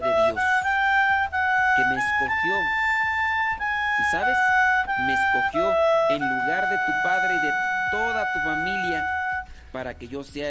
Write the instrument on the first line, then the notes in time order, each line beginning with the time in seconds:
clarinet
0.00 E5
0.34 F#5
0.63 G5
1.31 F#5
1.95 G#5
2.27 A5
3.58 G#5
4.20 F#5
4.86 G5
5.53 E5
6.19 F#5